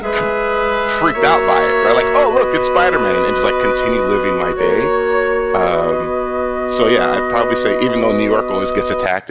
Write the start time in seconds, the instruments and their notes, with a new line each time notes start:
0.00 bassoon G#3, clarinet G#4, oboe B4, flute E5
1.13 bassoon A#3, clarinet F#4, oboe C#5
2.29 bassoon B3, oboe B4, flute D#5
4.55 bassoon A#3, oboe C#5, flute C#5
5.68 bassoon B3, oboe B4, flute D#5